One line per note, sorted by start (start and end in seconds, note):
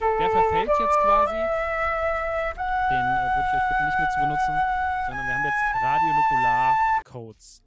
0.00 0.64 A4
0.66 1.26 D5
1.26 2.54 E5
2.56 5.11 F#5
5.11 5.72 G#5
5.72 7.00 A5